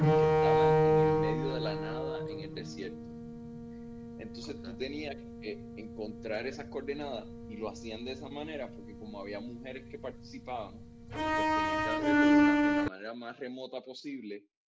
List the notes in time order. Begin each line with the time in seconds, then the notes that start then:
0.00 D#3
2.56 A#3
11.16 D#4
12.02 D4